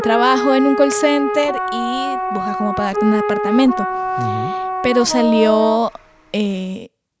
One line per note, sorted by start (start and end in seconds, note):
0.00 1.45 G#4
1.47 2.91 F#4
2.93 3.65 G#4
3.67 5.08 F#4
5.08 5.80 D#4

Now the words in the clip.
trabajo en un call center y busca cómo pagarte un apartamento. Pero salió eh,